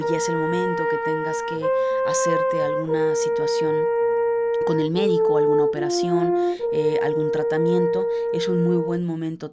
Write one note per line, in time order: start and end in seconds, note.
0.00 1.61 A#4
1.61 2.84 C5
2.87 4.93 A#4
4.94 5.75 A4
5.75 6.58 F4
6.59 9.04 A#4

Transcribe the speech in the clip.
ya es el momento que tengas que hacerte alguna situación con el médico, alguna operación, eh, algún tratamiento, es un muy buen momento,